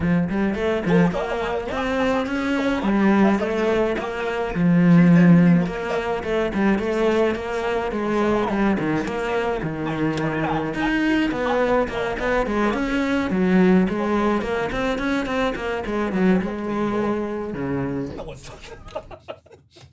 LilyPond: \new Staff \with { instrumentName = "cello" } { \time 4/4 \tempo 4 = 106 f8 g8 a8 f8 ais4 c'4 | cis'4 g4 a4 ais4 | f2 ais4 a8 g8 | a4 ais4 gis4 g8 dis8 |
ais4 dis2 dis'4 | b4 ais8 b8 gis8 cis'4 fis8~ | fis8 gis4 ais8 c'8 cis'8 c'8 ais8 | gis8 fis8 gis2 cis4 | }